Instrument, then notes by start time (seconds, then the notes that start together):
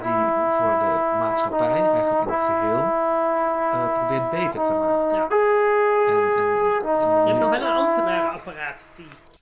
trombone
0.00 E4
1.51 D#4
2.28 E4
4.56 D#4
5.30 G#4
6.83 D#4
7.59 E4